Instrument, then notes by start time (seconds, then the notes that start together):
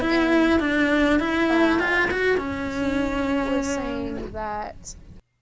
cello
0.00 E4
0.59 D4
1.19 E4
1.79 F4
2.10 F#4
2.37 C#4